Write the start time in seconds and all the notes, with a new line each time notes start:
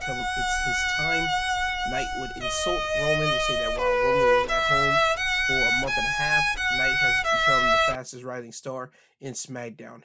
0.00 F#5
2.40 D#5
3.77 B4
4.48 E5
5.16 F#5
5.87 G#5
6.56 F#5
7.24 E5